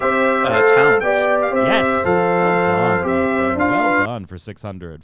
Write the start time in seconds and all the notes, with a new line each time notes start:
0.00 C4 G4 C5 E5
0.51 A3 A4 F5
1.00 B3 G4 D5 G5
1.41 F5
1.51 C4 C5 E5
2.04 F3 A4 F5
3.02 C4 G4 E5
3.54 D4 F4 F5
3.81 B4